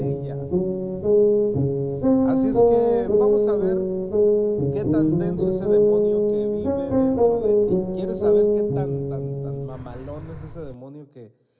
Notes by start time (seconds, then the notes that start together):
0.00 C#3
0.51 F#3
1.02 G#3
1.54 C#3
2.02 C4
2.54 A#3
3.08 G#3
3.59 F#3
4.10 G#3
4.58 C#3
4.86 D#3
5.11 F3
5.39 F#3
5.63 G#3
6.64 C#4
6.90 C4
7.17 A#3
7.41 G#3
7.69 F#3
8.19 G#3
8.69 C#3